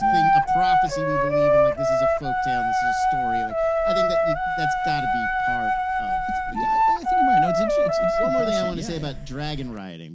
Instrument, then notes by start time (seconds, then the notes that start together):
flute
0.00 G5
0.45 F#5
0.89 C#5
1.29 D5
1.76 E5
2.22 F#5
3.49 E5
4.34 F#5
6.54 A5
7.03 F#5
7.45 E5
7.67 D5
7.88 E5